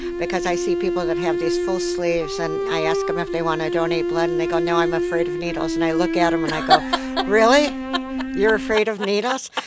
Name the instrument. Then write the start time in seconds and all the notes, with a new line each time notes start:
viola
0.00 F4
2.20 G4
3.26 F4
5.45 E4
6.56 C4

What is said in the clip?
because I see people that have these full sleeves and I ask them if they want to donate blood and they go, No, I'm afraid of needles. And I look at them and I go, Really? You're afraid of needles?